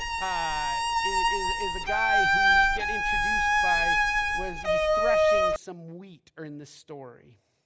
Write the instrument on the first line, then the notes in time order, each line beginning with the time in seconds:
violin
0.00 A#5
1.86 G5
2.79 G#5
4.64 D#5